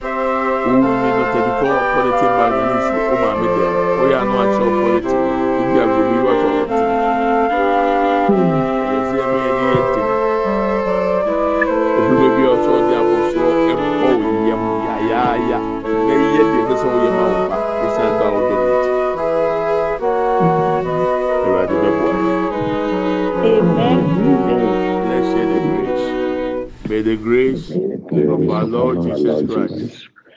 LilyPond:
<<
  \new Staff \with { instrumentName = "flute" } { \time 4/4 \tempo 4 = 72 e''4 f''4 g''8 f''8 e''4 | d''2 c''2 | f''2 e''2~ | e''4 d''4 c''4 b'4~ |
b'8 a'2~ a'8 cis''4 | dis''4 e''4 dis''4 e''4 | fis''4 dis''4 cis''4 b'4~ | b'4 ais'2 b'4 | }
  \new Staff \with { instrumentName = "saxophone" } { \time 4/4 c''2 d''4. c''8~ | c''4 b'4 g'2 | a'4 g'2 c''4~ | c''4. b'4 a'4. |
gis'4 e'2 a'4~ | a'4 b'2. | cis''4 b'8 ais'8 gis'2~ | gis'4 fis'2. | }
  \new Staff \with { instrumentName = "viola" } { \time 4/4 g'4 a'4 g'4. a'16 ais'16 | a'4 g'8 f'8 e'4. d'8 | c'4 d'4 c'4 g'4 | a'4. e'4. f'4 |
e'8 d'8 cis'2 e'4 | fis'4 gis'4 fis'4 gis'4 | fis'2 e'4 dis'4 | cis'4. dis'8 e'4 dis'4 | }
  \new Staff \with { instrumentName = "bassoon" } { \time 4/4 c'4 a4 b4 c'4 | f4 g4 c4 c'8 ais8 | a4 b4 c'4. b8 | a8 g8 fis8 gis8 a4 d4 |
e4 a,2 a4 | gis8 fis8 gis8 a8 b4 e4 | ais4 b4 e8 fis8 gis8 fis8 | f8 cis8 fis2 b,4 | }
>>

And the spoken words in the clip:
onye no thirty four polythene bag na ne si o maame dɛm oyɛ ano akyerɛ o polythene no. Odi agorɔ bi yi wato abɔntene. Ɛyɛ sɛ ɛmu yɛ ni yɛ den eduru baabi a ɔsɔ ɔde abɔsoɔ ɛbɔ o yam yayaaya na yɛ deɛ ɛsɛ sɛ ɔyɛ ma ɔba esan do a ɔdɔ ne ti ɛwurade bɛboa yɛn. Amen. Let's share the grace. May the grace of our Lord Jesus Christ,